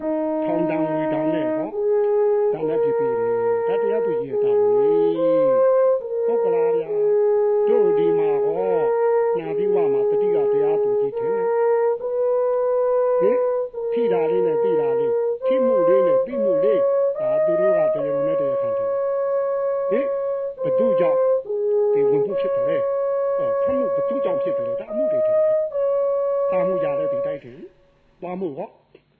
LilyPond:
\new Staff \with { instrumentName = "horn" } { \time 4/4 \tempo 4 = 70 dis'2 gis'4 ais'4~ | ais'4 gis'4 c''4 ais'4 | gis'2 ais'4 gis'4~ | gis'4 ais'4 b'2 |
ais'2 c''4 cis''4 | dis''4 cis''2. | c''4 gis'4 cis''2~ | cis''4 dis''4 cis''2 | }